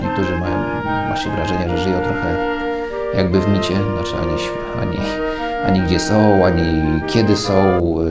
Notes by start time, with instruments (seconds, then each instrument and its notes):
0.00 bassoon C4, clarinet D#4, oboe C5, flute A5
0.20 flute G#5
0.40 bassoon D4, clarinet F4, oboe A#4
0.83 clarinet D#4, bassoon D#4, flute G5
1.22 bassoon G#3, oboe C5, flute G#5
1.65 bassoon A#3, clarinet D4, oboe A#4, flute F5
2.88 clarinet G4, flute D5
3.29 bassoon A3, clarinet F4, oboe C5, flute D#5
3.70 bassoon A#3, oboe A#4, flute D5
4.12 bassoon F3
4.53 bassoon G#3
4.94 bassoon G3, clarinet D#4, flute D#5
5.16 bassoon D#3
5.37 bassoon A#3, flute F5
5.54 clarinet D4
5.75 bassoon D#3, clarinet D#4, flute G5
6.80 clarinet F4
7.00 bassoon D#4, clarinet G4
7.17 clarinet G#4, oboe C5
7.42 bassoon B3, oboe D5, flute F5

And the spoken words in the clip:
niektórzy mają ma się wrażenie, że żyją trochę jakby w micie, znaczy ani, ani, ani gdzie są, ani kiedy są,